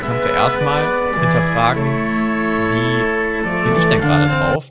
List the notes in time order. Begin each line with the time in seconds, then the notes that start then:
0.00 G#3 B3 B4 E5
0.59 D5
1.16 E3 E4 G#4
1.73 A3 A4 C#5
3.43 F3 A3 D5
3.73 E3
3.99 D3 D4 F5
4.28 C4